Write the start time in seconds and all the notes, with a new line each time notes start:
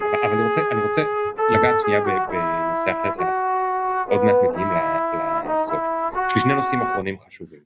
0.00 G#4
1.37 A4
1.83 G#4
2.05 F#4
2.29 E4
3.18 F#4
4.08 B3
4.54 E4
5.45 D#4
5.67 E4
6.14 F#4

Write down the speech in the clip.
אבל, אבל אני, רוצה, אני רוצה לגעת שנייה בנושא אחר, כי אנחנו עוד מעט מגיעים לסוף. יש לי שני נושאים אחרונים חשובים.